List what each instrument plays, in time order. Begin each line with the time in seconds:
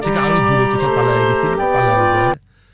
0.00 bassoon G3, clarinet G4, oboe D5, flute A#5
0.78 bassoon A3, oboe C5
1.57 bassoon B3, oboe D5, flute G5
1.95 clarinet F4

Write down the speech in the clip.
থেকে আরও দূরে কোথাও পালায় গেছিল পালায় যায়।